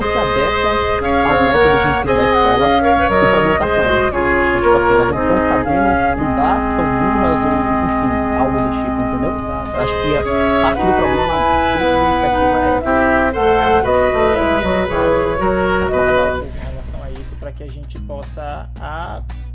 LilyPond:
<<
  \new Staff \with { instrumentName = "flute" } { \time 4/4 \tempo 4 = 117 dis''2 f''4 fis''4 | gis''8 fis''8 f''4 dis''2 | cis''2 dis''4 f''4 | dis''1~ |
dis''1 | e''4 fis''8 gis''16 a''16 gis''4 fis''4~ | fis''4 e''4 fis''4 dis''4 | e''8 dis''8 cis''2 dis''4 | }
  \new Staff \with { instrumentName = "oboe" } { \time 4/4 c''2 cis''2 | dis''4. cis''4. c''4 | gis'4 ais'4 gis'2~ | gis'1~ |
gis'2. c''4 | cis''4 b'2.~ | b'4 g'4 c''4 b'4~ | b'2 ais'4 b'4 | }
  \new Staff \with { instrumentName = "clarinet" } { \time 4/4 gis'2. ais'4 | gis'4. ais'16 b'16 ais'4 gis'8 fis'8 | f'2 dis'4 cis'4 | c'1~ |
c'2. gis'4~ | gis'4 fis'4 e'2 | dis'4 e'4 a'4 fis'4 | e'8 fis'8 gis'4 fis'2 | }
  \new Staff \with { instrumentName = "bassoon" } { \time 4/4 gis2 cis'8 c'8 ais4 | c'4 cis'4 fis4 gis4 | cis4 ais4 c'4 cis'4 | gis1~ |
gis1 | cis'4 dis'4 e'4 b4~ | b4 c'4 a4 b8 a8 | gis8 fis8 e4 fis4 b,4 | }
>>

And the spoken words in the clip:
se adequam ao método de ensino da escola, o problema está com elas. Então, tipo assim, elas não estão sabendo lidar, são burras ou, enfim, algo do tipo, entendeu? Exatamente. Acho que parte do problema bem significativa é essa. Não, realmente, é necessário acordar o povo em relação a isso para que a gente possa a,